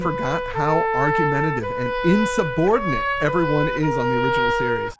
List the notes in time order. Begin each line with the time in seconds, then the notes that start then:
0.00 B4
0.54 A4
1.61 B4
2.72 C#5
3.26 B4
3.81 A#4